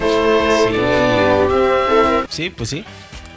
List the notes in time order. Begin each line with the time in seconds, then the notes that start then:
0.00 A3 E4 A4 C5
0.72 B3 D4 D5
1.15 G4
1.49 C4 E5
1.86 E4 A4
2.06 A#4